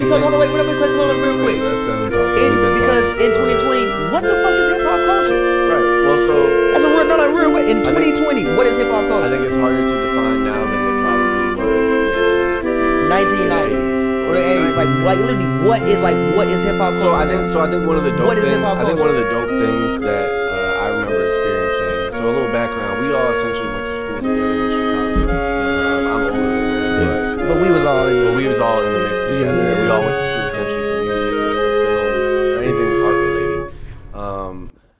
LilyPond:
<<
  \new Staff \with { instrumentName = "oboe" } { \time 4/4 \tempo 4 = 57 c''2 d''4 e''4 | f''8 e''8 d''4 c''4 f''4~ | f''4 e''4 d''4 c''4 | d''4 e''2 f''4~ |
f''4 c''4 cis''8 dis''8 f''4 | dis''4 cis''2 dis''4 | f''4 fis''4 f''4 dis''4 | f''8 fis''8 dis''2 cis''4 | }
  \new Staff \with { instrumentName = "clarinet" } { \time 4/4 g'4. a'8 ais'2 | c''4. ais'4. a'4 | g'2~ g'8 f'8 e'8 a'8 | g'2. a'4~ |
a'2 ais'4 gis'8 ais'8 | c''4 ais'2 gis'4~ | gis'2~ gis'8 ais'8 c''4 | cis''4. c''16 ais'16 c''4 gis'4 | }
  \new Staff \with { instrumentName = "viola" } { \time 4/4 dis'2 f'4 g'4 | f'1 | d'4 c'4 b4 c'8 f'8 | e'8 d'8 c'2.~ |
c'4 f'2.~ | f'2. dis'4 | cis'4 dis'4 f'8 fis'8 gis'4~ | gis'4. dis'8 gis'8 fis'8 f'4 | }
  \new Staff \with { instrumentName = "tuba" } { \time 4/4 c4 c'4 ais4 a8 g8 | a4 ais4 a4 d'4 | b4 c'4 g4 a4 | b4 c'4 c4 f4~ |
f2 ais8 c'8 cis'4 | a4 ais2 c'4 | cis'4 c'4 cis'4 gis8 fis8 | f8 cis8 gis2 cis4 | }
>>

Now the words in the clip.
Because things. hold on, wait, real quick, hold on, real Wait, quick. let's let him talk. In- we've been because talking. in 2020, what the fuck is hip hop culture? Right. Well, so That's a real no, no, real quick. In 2020, what is hip hop culture? I think it's harder to define now than it probably was in you know 1990s in the 80s or the 80s. Like, yeah. like literally, what is like what is hip hop culture? So I now? think so. I think one of the dope What is things. hip-hop I think one of the dope things that uh, I remember experiencing. So a little background: we all essentially went to school together in Chicago. Um, I'm older than them, Yeah. but uh, But we was all in the- But we was all in the mix Yeah, together. We yeah. all went to school essentially for music or for film, for anything art related. Um,